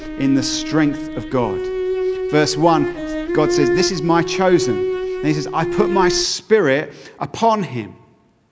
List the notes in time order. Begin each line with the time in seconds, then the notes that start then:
0.00 D#4
1.30 F#4
2.65 F4
2.95 D#4
3.27 F4
3.91 F#4
5.59 F4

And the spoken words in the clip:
in the strength of God. Verse 1, God says, This is my chosen. And he says, I put my spirit upon him.